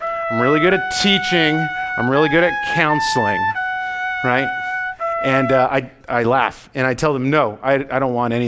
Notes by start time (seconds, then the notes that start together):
0.00 E5
0.69 F#5
2.13 G#5
2.87 A5
3.54 F#5
4.99 E5